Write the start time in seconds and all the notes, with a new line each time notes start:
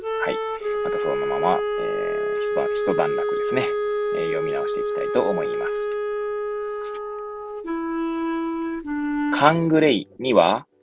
0.00 A4
0.60 G#4
7.64 E4
8.83 D4